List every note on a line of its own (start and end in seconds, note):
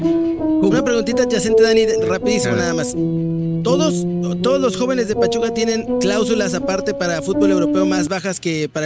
0.00 0.37 E4
0.39 0.75 D#4
0.75 1.10 C#4
1.10 1.46 B3
1.47 2.21 A3
2.22 2.93 B3
2.93 3.66 E3
3.67 4.40 F3
4.40 5.13 F#3
5.15 5.86 A#3
5.86 6.59 B3
6.59 7.32 C#4
7.33 8.06 D4